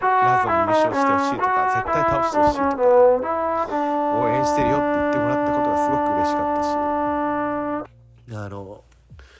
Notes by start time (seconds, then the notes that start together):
0.01 F#4
0.47 E4
0.68 D#4
0.91 C#4
1.39 F#4
1.87 E4
2.32 D4
2.54 C#4
2.77 B3
3.22 E4
3.69 D4